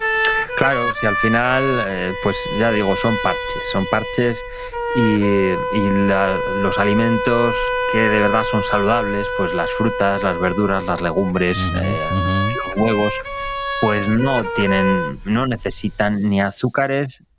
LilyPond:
\new Staff \with { instrumentName = "oboe" } { \time 4/4 \tempo 4 = 127 a'4 b'8 cis''8 d''4 cis''4 | b'1~ | b'2 ais'4 b'4~ | b'1~ |
b'1~ | b'1 | dis''4 cis''2 c''4 | cis''2 b'8 ais'8 b'4 | }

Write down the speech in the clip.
Claro, si al final, eh, pues ya digo, son parches, son parches y, los alimentos que de verdad son saludables, pues las frutas, las verduras, las legumbres, eh, los huevos, pues no tienen, no necesitan ni azúcares